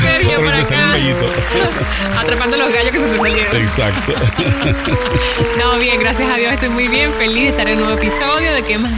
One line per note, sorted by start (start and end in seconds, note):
0.00 0.23 C4
0.23 0.47 A#3
0.47 0.72 A3
0.73 0.98 G3
1.00 1.48 F3
1.48 1.70 A#3
1.70 1.94 G#3
1.97 2.20 G3
2.20 2.42 D#3
2.42 2.90 A#3
2.94 3.40 D#3
3.40 4.37 G#3
4.37 4.86 C#4
4.89 5.34 B3
5.34 5.83 A#3
5.86 6.11 B3
6.12 6.35 A3
6.35 6.84 G#3
6.84 7.33 A3
7.34 8.80 D3